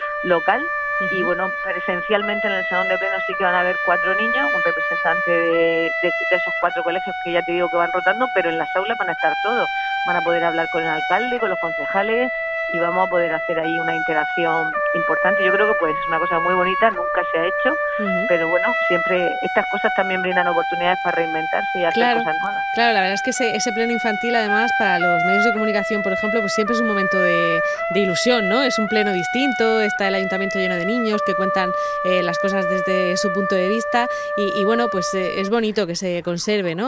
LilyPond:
\new Staff \with { instrumentName = "trumpet" } { \time 4/4 \tempo 4 = 54 d''2 e''4 d''4~ | d''4 e''4 fis''2~ | fis''16 g''4 fis''4 e''4.~ e''16~ | e''16 fis''4 d''4 cis''4 d''8.~ |
d''16 e''4 fis''4 g''4.~ g''16~ | g''4 fis''4 g''8 f''8 e''4 | d''4 e''4 fis''4 e''4 | d''1 | }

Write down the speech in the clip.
local. Y bueno, presencialmente en el salón de pleno sí que van a haber cuatro niños, un representante de, de, esos cuatro colegios que ya te digo que van rotando, pero en las aulas van a estar todos. Van a poder hablar con el alcalde, con los concejales, y vamos a poder hacer ahí una interacción importante. Yo creo que pues es una cosa muy bonita, nunca se ha hecho, pero bueno, siempre estas cosas también brindan oportunidades para reinventarse y hacer cosas nuevas. Claro, la verdad es que ese, ese, pleno infantil además para los medios de comunicación, por ejemplo, pues siempre es un momento de, ilusión, ¿no? Es un pleno distinto, está el ayuntamiento lleno de niños que cuentan eh, las cosas desde su punto de vista y, bueno, pues eh, es bonito que se conserve, ¿no?